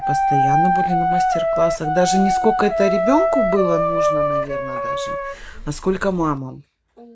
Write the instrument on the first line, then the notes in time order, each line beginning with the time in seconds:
flute
0.00 G5
0.88 F#5
1.31 E5
1.81 F#5
2.69 E5
3.56 D5
4.47 C#5